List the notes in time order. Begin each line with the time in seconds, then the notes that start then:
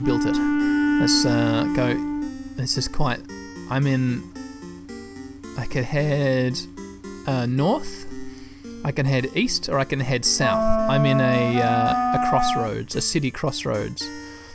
0.00 D4
2.30 C#4
10.37 A3
11.52 B3